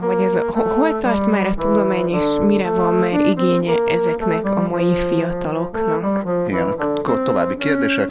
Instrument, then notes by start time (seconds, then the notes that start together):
bassoon
0.01 A#3
0.54 A3
1.03 G3
1.56 E3
2.11 D3
2.63 A3
3.11 D4
3.35 C4
3.66 A#3
4.19 A3
4.43 G3
4.71 F3
5.72 A3
6.02 G3
6.24 F3
6.51 E3
6.77 D3
7.05 C4
7.58 C#4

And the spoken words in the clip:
hogy ez a, hol tart már a tudomány, és mire van már igénye ezeknek a mai fiataloknak. Igen, a további kérdések,